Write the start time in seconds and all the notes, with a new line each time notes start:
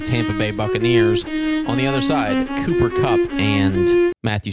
0.00 D#4
0.62 F#4
0.80 F4
1.26 D#4
1.64 C#4
2.25 C4
2.46 C#4
2.70 F4
2.90 F#4
3.07 F4
3.30 C#4
3.74 F4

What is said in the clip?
Tampa Bay Buccaneers, on the other side, Cooper Kupp and Matthew